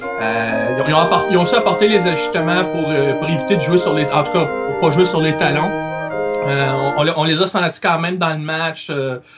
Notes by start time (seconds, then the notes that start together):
0.00 C#4 F4 A#4 F5
0.27 G5
0.47 C4 D#4 C5 G#5
0.93 A#3 G4 G5
1.39 G#3 C5 F5
1.88 A#3 D4 A#4
2.34 D#3 D#4 G5
2.81 D#4
3.04 D4
3.29 C4 C5
3.53 A#3
3.76 G#3 F5
4.22 A#3 D4 A#4
4.45 G#3 C4
4.69 G3 D4
4.94 F3
5.16 D#3 D#4 G5
5.41 F3
5.64 D#3
5.88 C5
5.99 D5
6.09 G#3 C5 F5
6.58 A#3 D4 A#4
6.79 F4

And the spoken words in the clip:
Euh, ils, ont, ils ont apport- ils ont apporté les ajustements pour, euh, pour éviter de jouer sur les, en tout cas, pour pas jouer sur les talons. Euh, on, les a sentis quand même dans le match euh,